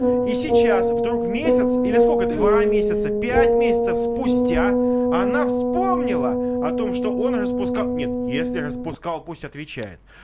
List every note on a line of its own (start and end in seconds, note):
0.00 0.47 B3
0.48 1.42 A#3
1.44 1.91 B3
1.91 2.36 A#3
2.36 3.29 G#3
3.33 4.24 A#3
4.24 8.93 B3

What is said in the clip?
И сейчас, вдруг месяц, или сколько, два месяца, пять месяцев спустя, она вспомнила о том, что он распускал... Нет, если распускал, пусть отвечает.